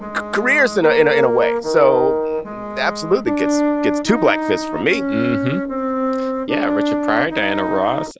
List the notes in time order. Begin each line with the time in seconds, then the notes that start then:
0.00 G#3
0.80 A#3
1.62 D#3
2.43 G#3
3.24 D4
4.05 D#4
4.88 C#4
5.68 C4
6.47 D4
7.29 D#4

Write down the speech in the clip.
c- careers in a, in a in a way. So mm, absolutely gets gets two black fists from me. Mm-hmm. Yeah, Richard Pryor, Diana Ross.